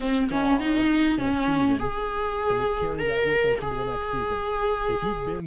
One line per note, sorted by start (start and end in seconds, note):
0.00 0.29 C4
0.31 0.60 C#4
0.60 1.18 D#4
1.18 1.78 C#4
1.79 2.98 G#4
2.98 3.58 A#4
3.61 5.40 G#4